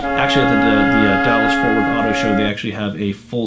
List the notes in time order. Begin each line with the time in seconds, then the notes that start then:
0.00 C#3 C#4 G#4 F5
2.00 C#4